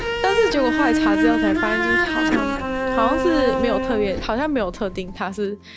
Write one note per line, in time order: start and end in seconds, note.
0.00 0.51 A#4
0.51 1.55 D#4
1.55 2.07 F4
2.07 2.33 D#4
2.35 2.59 C#4
2.59 4.16 C4